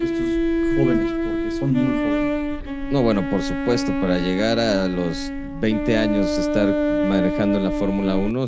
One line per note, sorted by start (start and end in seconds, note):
0.00 1.73 E4
1.73 2.60 D4
2.65 5.68 C#4
5.68 8.31 D4